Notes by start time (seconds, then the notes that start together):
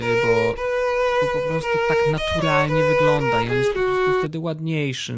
0.00 A#4
0.56 B4
1.61 A#4
2.17 D#5
2.41 C#5
2.68 B4
3.19 A#4
3.48 G#4
3.75 F#4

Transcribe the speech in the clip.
bo bo po prostu tak naturalnie wygląda i on jest po prostu wtedy ładniejszy.